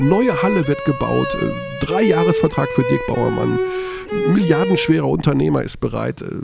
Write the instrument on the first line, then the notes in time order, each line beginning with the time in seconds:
violin
0.00 B4
0.63 C#5
1.87 A4
2.51 B4
3.12 F#4
4.08 G#4
4.39 A#4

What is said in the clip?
Neue Halle wird gebaut. Äh, Drei-Jahresvertrag für Dirk Bauermann. Milliardenschwerer Unternehmer ist bereit, äh,